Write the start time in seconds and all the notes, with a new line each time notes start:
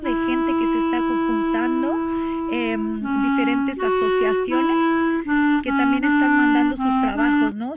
0.02 E4
3.01 C#4
3.76 F#4
4.47 E4
5.25 D4
5.64 C#4
6.00 D4
6.75 C4
7.13 D4